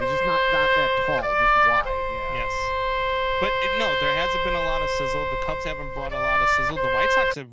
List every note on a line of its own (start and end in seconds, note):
0.00 1.22 C5
1.22 1.83 D5
1.85 6.10 C5
6.10 6.71 D5
6.75 7.34 C5